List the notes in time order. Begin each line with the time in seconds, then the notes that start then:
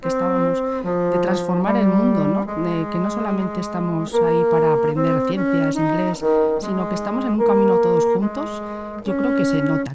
0.02 C4
0.83 F3
1.64 G3
2.46 G#3
4.12 A#3
4.94 C4
5.35 C#4
5.74 D#4
6.20 D#3
6.61 G#3
7.37 A#3
8.19 G#3
9.06 C#4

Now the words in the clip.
que estábamos, de transformar el mundo, ¿no? De que no solamente estamos ahí para aprender ciencias, inglés, sino que estamos en un camino todos juntos. Yo creo que se nota,